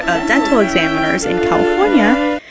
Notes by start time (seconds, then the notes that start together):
0.00 C#4 E4 E5 A5
0.58 G5
1.20 D4 F4 A4 F5
1.80 D4 B4